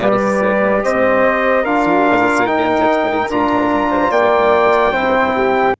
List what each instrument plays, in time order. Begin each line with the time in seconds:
0.00 bassoon G3, trombone G4, flute B4, trumpet D5
0.83 bassoon C4, flute C5, trumpet D#5
1.62 bassoon D4, trombone F4, flute A#4, trumpet F5
2.45 bassoon D#4, trombone D#4, trumpet G5
3.29 bassoon D4, trombone F4, trumpet A#5
3.90 flute C5
4.10 bassoon A#3, flute D5, trumpet G5
4.92 bassoon C4, trombone E4, flute C5
5.34 flute G4